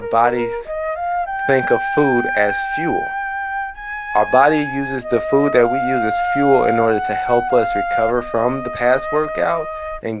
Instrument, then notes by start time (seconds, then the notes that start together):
flute
0.00 A#4
0.65 D#5
0.95 F5
1.26 G5
3.74 G#5
5.01 D#5
5.62 F5
6.87 F#5
7.49 F5
8.13 D#5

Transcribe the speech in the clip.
bodies think of food as fuel. Our body uses the food that we use as fuel in order to help us recover from the past workout and